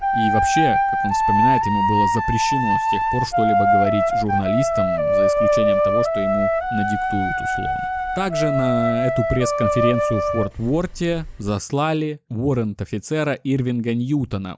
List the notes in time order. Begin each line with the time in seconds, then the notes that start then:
0.00 G5
1.09 A5
1.61 A#5
2.16 A5
3.31 F5
3.84 E5
4.09 F5
4.28 G5
4.42 E5
4.97 D5
6.05 E5
6.60 F#5
8.29 E5
9.39 D5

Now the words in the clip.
И вообще, как он вспоминает, ему было запрещено с тех пор что-либо говорить журналистам, за исключением того, что ему надиктуют условно. Также на эту пресс-конференцию в Форт Уорте заслали воррент-офицера Ирвинга Ньютона.